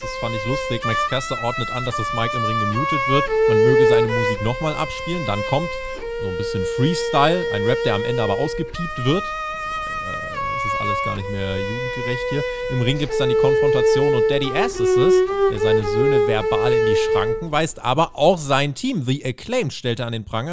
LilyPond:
\new Staff \with { instrumentName = "viola" } { \time 4/4 \tempo 4 = 110 c''4. d''8 e''4. d''8~ | d''4 cis''4 a'4. b'8 | c''2. ais'4~ | ais'1 |
dis''2. cis''4~ | cis''8 b'2.~ b'8 | a'2~ a'8 g'8 fis'4 | g'8 a'8 gis'4 a'2 | }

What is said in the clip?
Das fand ich lustig. Max Caster ordnet an, dass das Mike im Ring gemutet wird. Man möge seine Musik nochmal abspielen. Dann kommt so ein bisschen Freestyle, ein Rap, der am Ende aber ausgepiept wird weil äh, es ist alles gar nicht mehr jugendgerecht hier. Im Ring gibt es dann die Konfrontation und Daddy Ass ist es, der seine Söhne verbal in die Schranken weist, aber auch sein Team, The Acclaimed, stellte an den Pranger.